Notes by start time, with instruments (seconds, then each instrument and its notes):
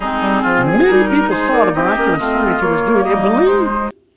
0.00 bassoon G#3, clarinet C4, oboe D#4, flute G#4
0.21 bassoon G3
0.42 bassoon F3, oboe F4
0.66 oboe G#4
0.86 bassoon G3, clarinet D#4, flute A#4
1.09 oboe A#4
1.29 bassoon G#3, oboe G#4, flute C5
1.51 bassoon A#3, flute D5
1.73 bassoon C4, oboe G4, flute D#5
1.96 bassoon A#3, clarinet C#4
2.18 bassoon A3, clarinet C4, oboe F4
2.60 bassoon A#3, clarinet A#3, flute C#5
3.04 bassoon G3, oboe D#4, flute D#5
3.46 bassoon G#3, clarinet G#3, flute C5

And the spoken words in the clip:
many people saw the miraculous signs he was doing and believed